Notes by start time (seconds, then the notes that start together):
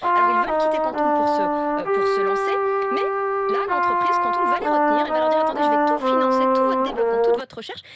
0.03 F4
0.47 D#4
0.93 D4
1.84 G4
3.68 F4
4.63 D4
5.08 D#4
5.54 D4
6.00 C4
6.92 A#3